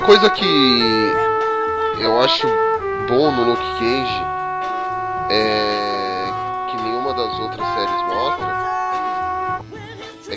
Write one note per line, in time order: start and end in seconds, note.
0.00 0.39 F#4
0.40 0.79 G4
0.79 1.99 A4
2.01 2.39 E4
2.39 2.79 A4
2.80 3.20 G4
3.23 7.58 F#4
7.58 8.38 F4
8.40 9.60 F#4